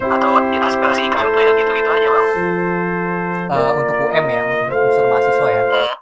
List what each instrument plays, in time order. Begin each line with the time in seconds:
0.00 tuba C4, trombone E4, horn G4, trumpet C5
1.18 tuba A3, horn A4
2.34 tuba F3, trombone F4
3.54 tuba A#3, horn A#4, trumpet D5
4.11 trumpet D#5
4.68 tuba A3, horn C5, trumpet F5